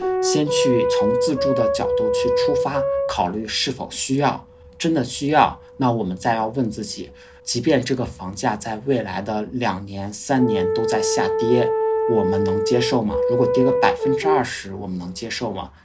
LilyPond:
\new Staff \with { instrumentName = "horn" } { \time 4/4 \tempo 4 = 133 fis'4 b'2 cis''4 | b'2 cis''4 b'4~ | b'1~ | b'1~ |
b'1~ | b'2. a'4~ | a'1~ | a'4 b'2 a'8 g'8 | }